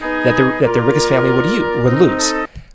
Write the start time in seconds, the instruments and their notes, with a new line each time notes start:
0.00 bassoon B3, clarinet D#4, oboe G#4, flute D#5
0.62 bassoon A#3, clarinet F4, oboe A#4, flute D5
1.84 bassoon C4, clarinet D#4, flute D#5
2.17 oboe A4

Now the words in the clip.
that the that the Ricketts family would you would lose.